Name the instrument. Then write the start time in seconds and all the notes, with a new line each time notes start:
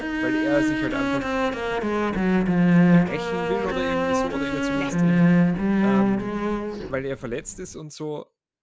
cello
0.00 D#4
0.91 C#4
1.22 C4
1.53 A#3
1.82 G#3
2.15 F#3
2.47 F3
3.06 A#3
3.70 C4
4.31 C#4
4.92 F3
5.58 G3
6.18 G#3